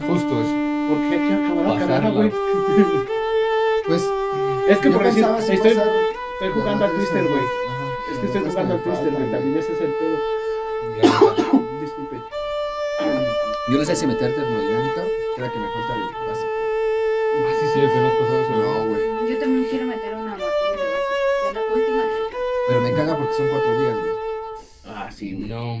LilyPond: \new Staff \with { instrumentName = "violin" } { \time 4/4 \tempo 4 = 78 d'2. g'4 | a'4 g'2 a'4 | b'2. a'4~ | a'1 |
d''2 a'2 | ais'4 a'2.~ | a'2~ a'8 d''8 cis''4 | a'4 b'4 a'2 | }